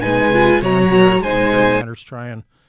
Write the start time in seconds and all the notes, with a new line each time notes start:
0.00 G#3 D#4 B4 G#5
0.33 F4
0.61 F#3 F#4 C#5 A#5
1.19 G#3 D#4 C5 G#5